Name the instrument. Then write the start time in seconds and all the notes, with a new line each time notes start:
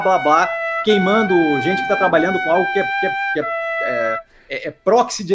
trumpet
0.00 F#5
0.42 E5
0.88 F#5
1.28 G5
2.15 F#5
2.54 G5
3.40 E5